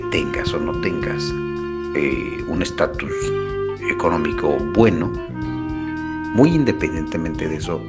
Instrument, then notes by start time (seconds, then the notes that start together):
clarinet
0.00 F4
3.06 G4
3.79 F4
5.30 D#4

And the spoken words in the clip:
tengas o no tengas eh, un estatus económico bueno, muy independientemente de eso,